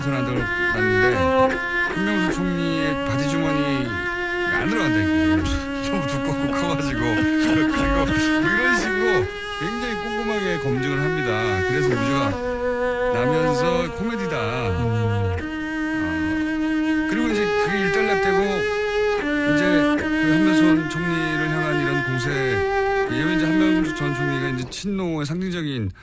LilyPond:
\new Staff \with { instrumentName = "cello" } { \time 4/4 \tempo 4 = 78 cis'8 f'8 fis'8 c'8 f'8 dis'8 cis'4~ | cis'4 f'4 dis'4 cis'4~ | cis'4 dis'4 cis'8 dis'8 f'8 fis'8 | gis'2 fis'4. cis'8 |
b2 ais2 | dis'2~ dis'8 gis'8 g'4 | gis'4 d'4 dis'4 f'4~ | f'4 g'4 dis'4 f'4 | }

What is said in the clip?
잘안 들어갔는데 한명수 총리의 바지 주머니에 안 들어간다 이게 너무 두껍고 커가지고 그리고 뭐 이런 식으로 굉장히 꼼꼼하게 검증을 합니다. 그래서 무죄가 나면서 코미디다. 음, 어, 그리고 이제 그게 일단락되고 이제 그 한명수 총리를 향한 이런 공세 왜냐하면 이제 한명수 전 총리가 이제 친노의 상징적인